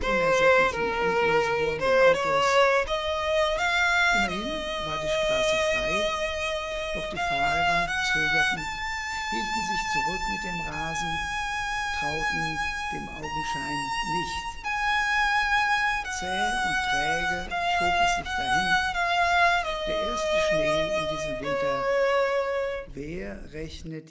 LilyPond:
\new Staff \with { instrumentName = "violin" } { \time 4/4 \tempo 4 = 84 c''4 ais'4. c''8 cis''4 | dis''4 f''4 dis''2~ | dis''2 f''4 fis''4 | a''2. gis''4~ |
gis''2~ gis''8 ais''4.~ | ais''8 gis''2 fis''4.~ | fis''8 f''4 fis''4 f''4 dis''8~ | dis''2 cis''2 | }